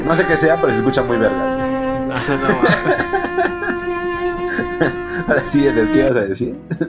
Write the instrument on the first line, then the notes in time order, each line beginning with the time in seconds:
cello
0.00 G4
1.09 C4
2.20 F4
5.53 D#4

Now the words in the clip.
No sé qué sea, pero se escucha muy vergas, güey. sí, no. Ahora sí, ¿del qué ibas a decir?